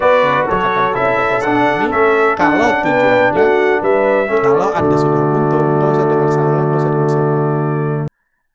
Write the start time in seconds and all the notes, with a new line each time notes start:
0.00 B3 F#4 B4 D5
0.46 F#3 A4 C#5
0.93 C#4 E4 E5
1.41 D4 F#5
1.91 A3 C#4 E5
2.37 D4 F#5
2.62 C#4
2.82 B3 B4 G5
3.33 A3 F#4 F#5
3.80 G3 B4 E5
4.27 A3 C#4 A4
4.53 D5
4.75 D3 A3 F#4